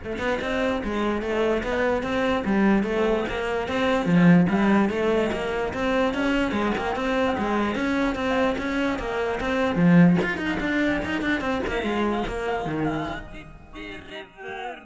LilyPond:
\new Staff \with { instrumentName = "cello" } { \time 4/4 \tempo 4 = 147 a8 b8 c'4 gis4 a4 | b4 c'4 g4 a4 | ais4 c'4 f4 g4 | a4 ais4 c'4 cis'4 |
gis8 ais8 c'4 gis4 cis'4 | c'4 cis'4 ais4 c'4 | f4 f'8 dis'8 d'4 dis'8 d'8 | c'8 ais8 gis4 ais4 dis4 | }